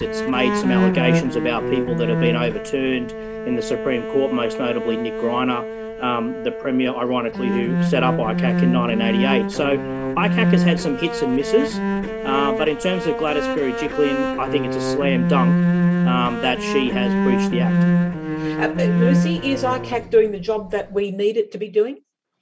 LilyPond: \new Staff \with { instrumentName = "cello" } { \time 4/4 \tempo 4 = 96 a8 gis8 fis8 e8 dis8 b,8 e4 | a1~ | a2.~ a8. g16~ | g16 f8 e8 f4 g4 c8.~ |
c16 f4 ais4 a8 g8 a8.~ | a16 ais4 c'8 ais8 c'8. c4 | f2 ais8 gis8 g4 | f4 dis4 f4 ais,4 | }